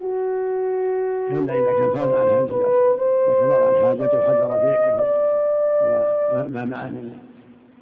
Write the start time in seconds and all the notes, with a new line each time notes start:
0.00 F#4
1.48 B4
1.99 C5
2.49 B4
2.97 C5
3.99 D5
4.49 D#5
4.98 D5